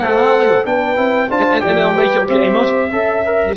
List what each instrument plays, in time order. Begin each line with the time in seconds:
0.00 tuba A3, trombone A4, horn C5, trumpet F#5
0.65 tuba B3, trombone D4, horn B4, trumpet G5
0.96 tuba C4, trombone E4
1.29 tuba D4, trombone F4, horn C5, trumpet A5
1.60 tuba F3, trombone G4, horn D5, trumpet G5
1.94 tuba G3, horn B4
2.25 tuba C4, horn C5, trumpet E5
2.91 tuba C#4, trombone A4, horn E5
3.25 trombone A#4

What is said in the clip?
herhalen, joh. En, en, en dan een beetje op je emotie. Je